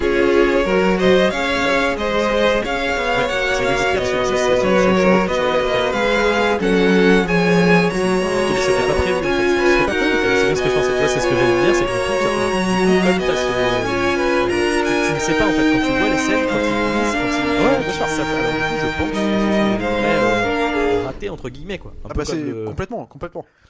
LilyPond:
<<
  \new Staff \with { instrumentName = "violin" } { \time 4/4 \tempo 4 = 91 cis''4. dis''8 f''4 dis''4 | f''4 fis''8 f''8 dis''4 cis''4 | dis''4 f''4 fis''4 gis''4 | ais''2 gis''4 fis''4 |
gis''2 ais''2 | gis''2 ais''8 gis''8 g''4~ | g''4 f''2 g''4~ | g''4 dis''4 f''2 | }
  \new Staff \with { instrumentName = "violin" } { \time 4/4 gis'4 ais'8 c''8 cis''4 c''4 | cis''2~ cis''8 b'4 ais'8 | b'2 a'4 cis''4~ | cis''2~ cis''8 b'8 ais'4 |
dis''4 cis''2~ cis''8 dis''16 f''16 | dis''4 cis''8 b'8 ais'2 | c''2 ais'2~ | ais'2 c''4 ais'8 gis'8 | }
  \new Staff \with { instrumentName = "viola" } { \time 4/4 f'4 fis'4 gis'2~ | gis'4 fis'2.~ | fis'4 gis'4 cis'4 gis'4 | fis'2 f'4 fis'4~ |
fis'4 f'4 fis'2~ | fis'4 f'2 dis'4~ | dis'2 d'4 dis'4~ | dis'2. d'4 | }
  \new Staff \with { instrumentName = "cello" } { \time 4/4 cis'4 fis4 cis'4 gis4 | cis'8 b8 ais4 b4 fis4 | b8 ais8 gis4 fis4 f4 | fis8 gis8 ais8 b8 cis'4 dis'8 cis'8 |
b2 ais8 gis8 fis4 | b4 cis'4 d'4 dis'4 | c'4 gis4 ais4 dis4~ | dis4 g4 gis4 ais4 | }
>>